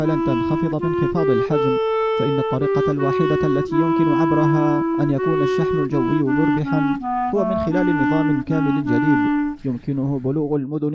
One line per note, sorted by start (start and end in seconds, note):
0.00 0.73 E4
0.79 1.14 F4
1.14 1.48 G4
1.48 2.58 A4
2.58 2.94 G4
2.95 3.68 F#4
3.68 5.14 E4
5.14 5.87 F#4
5.88 6.23 E4
6.23 6.60 D4
6.61 6.98 C#4
6.98 7.33 B3
7.33 7.69 A3
7.69 8.42 D4
8.46 8.82 C#4
8.82 9.56 D4